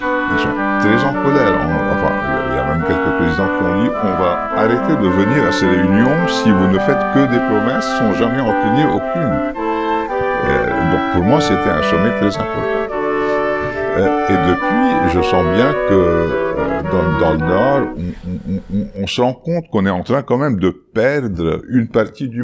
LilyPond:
<<
  \new Staff \with { instrumentName = "flute" } { \time 4/4 \tempo 4 = 107 b'4. c''8 d''4 b'4 | e''2 d''2 | c''2 b'4 c''4 | d''4 e''2 g''4 |
e''4 a''4 g''2 | fis''4 e''2 d''4~ | d''8 e''8 fis''4 g''4 fis''8 e''8 | d''4 cis''8 d''16 e''16 cis''4 b'4 | }
  \new Staff \with { instrumentName = "oboe" } { \time 4/4 fis'4 g'4 a'4 g'4~ | g'4 fis'2 e'4~ | e'4 a'4. g'4 fis'8 | g'1~ |
g'4 c''4 d''4 e''4 | d''2 cis''4 a'4~ | a'4 d''2 cis''4~ | cis''8 b'4 ais'16 gis'16 ais'4 fis'4 | }
  \new Staff \with { instrumentName = "clarinet" } { \time 4/4 d'1 | c'4 cis'4 d'4 b4 | c'4 d'2 c'4 | b4 c'2 d'4 |
c'8 d'8 e'4 g'8 fis'8 e'4 | a'4 b'4 a'8 g'8 fis'4~ | fis'8 g'8 a'4 d'8 e'8 fis'4~ | fis'4 g'8 cis'8 fis'8 e'8 dis'4 | }
  \new Staff \with { instrumentName = "bassoon" } { \time 4/4 b8 a8 g4 fis4 g4 | c4 ais4 b4 gis4 | a8 g8 fis4 g4 a4 | g4 c'2 b4 |
c'4 a4 b4 cis'4 | d'4 g4 a4 d4~ | d4 d'8 cis'8 b4 ais4 | b4 e4 fis4 b,4 | }
>>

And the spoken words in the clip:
ils sont très en colère. enfin, il y a même quelques présidents qui ont dit on va arrêter de venir à ces réunions si vous ne faites que des promesses sans jamais en tenir aucune. Euh, donc pour moi, c'était un sommet très important. Euh, et depuis, je sens bien que euh, dans, dans, le Nord, on, on, on, on se rend compte qu'on est en train quand même de perdre une partie du